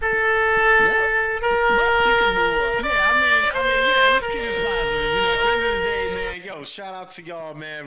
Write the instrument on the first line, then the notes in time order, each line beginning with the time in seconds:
oboe
0.01 A4
1.41 A#4
2.82 D5
3.53 C5
4.21 A#4